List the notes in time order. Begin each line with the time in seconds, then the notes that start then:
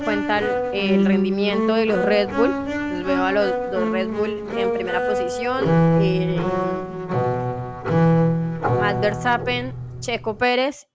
0.00 D4
0.40 B3
0.77 G3
1.51 A3
1.91 B3
2.30 C#4
2.66 D4
3.03 C#4
3.39 B3
3.74 A3
4.12 G#3
4.51 A#3
4.85 B3
5.64 E3
6.41 F#3
7.12 B2
7.89 E3
8.66 B2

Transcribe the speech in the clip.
cuenta el, el rendimiento de los Red Bull, pues veo a los dos Red Bull en primera posición. Eh, Matt Verstappen Checo Pérez